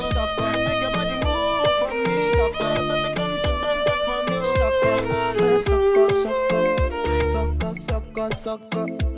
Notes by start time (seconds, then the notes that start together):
0.00 D#5
1.24 D5
1.89 A#4
2.53 D#5
3.17 D5
4.40 C5
5.04 A#4
5.34 G#4
5.65 G4
6.27 C5
6.89 A#4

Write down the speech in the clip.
Sucker, make your body move from me. Sucker, baby, come check bank up from you. Sucker, yeah, sucker, sucker, sucker, sucker, sucker,